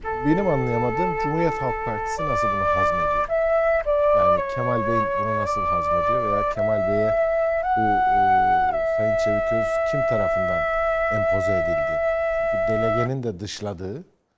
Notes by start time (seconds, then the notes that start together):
0.03 A4
2.17 D5
3.28 E5
3.85 D5
4.37 C#5
5.45 D5
6.55 E5
7.63 F#5
8.71 E5